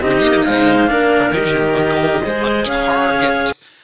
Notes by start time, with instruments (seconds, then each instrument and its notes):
0.00 cello C4 D#4, clarinet G4 D#5
0.22 cello A#3
0.44 cello G#3, clarinet C5 F5
0.87 cello A#3 D4, clarinet A#4
1.31 cello D#3 G4, clarinet D#5
2.23 cello G#3 G#4, clarinet C5
2.65 cello C#4, clarinet C#5 F5